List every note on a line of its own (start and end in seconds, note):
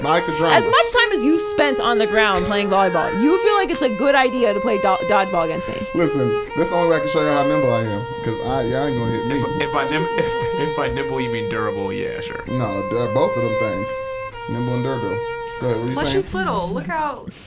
0.00 0.92 A#4
0.93 2.76 G#4
2.76 3.68 A#4
3.71 6.00 C5
6.00 6.46 G#4
6.49 6.91 A#4
6.91 7.83 C5
7.83 12.45 A#4
12.47 14.32 C5
14.32 16.17 A#4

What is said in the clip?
I like the drama. As much time as you spent on the ground playing volleyball, you feel like it's a good idea to play do- dodgeball against me. Listen, that's the only way I can show you how nimble I am. Because I, y'all ain't gonna hit me. If by nim- if, if by nimble you mean durable, yeah, sure. No, they're both of them things. Nimble and Durgo. Go ahead. What are you Well, saying? she's little. Look how.